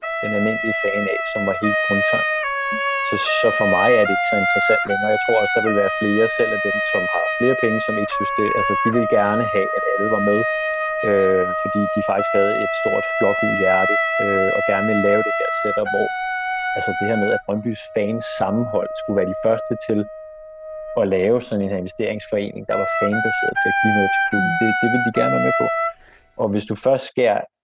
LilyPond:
\new Staff \with { instrumentName = "trumpet" } { \time 4/4 \tempo 4 = 74 e''2 dis''4 cis''4 | dis''4 f''4 fis''4 dis''4~ | dis''2 cis''4 dis''4~ | dis''2. e''4~ |
e''2.~ e''8 fis''8~ | fis''4. dis''2~ dis''8~ | dis''1 | e''8 fis''8 g''4 fis''4 e''4 | }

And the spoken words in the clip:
den almindelige fan af, som var helt grundtang, så, så for mig er det ikke så interessant længere. Jeg tror også, der vil være flere, selv af dem, som har flere penge, som ikke synes det. Altså, de vil gerne have, at alle var med, øh, fordi de faktisk havde et stort blågul hjerte, øh, og gerne vil lave det her setup, hvor altså det her med, at Brøndbys fans sammenhold skulle være de første til at lave sådan en her investeringsforening, der var fanbaseret til at give noget til klubben. Mm. Det, det vil de gerne være med på. Og hvis du først skærer